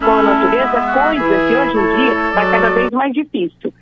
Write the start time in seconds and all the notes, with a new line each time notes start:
0.00 A3 C#4 E4 A4
0.58 G#3 B3 E5
0.86 F#4
1.14 E3 E4 G#4
1.73 A3 A4 C#5
2.31 F#3 F#4 D5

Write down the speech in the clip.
com a natureza, coisa que hoje em dia está cada vez mais difícil.